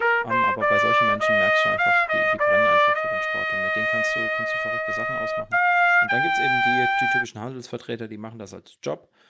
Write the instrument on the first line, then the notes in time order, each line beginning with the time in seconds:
trumpet
0.00 A#4
0.30 C5
0.60 D5
1.19 D#5
1.78 F5
2.08 D#5
2.39 D5
2.94 D#5
5.51 F5
6.08 G5